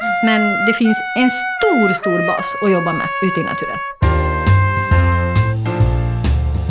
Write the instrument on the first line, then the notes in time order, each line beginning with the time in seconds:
trumpet
0.00 F5
0.84 F#5
1.58 F5
2.02 D#5
2.38 C#5
4.01 C5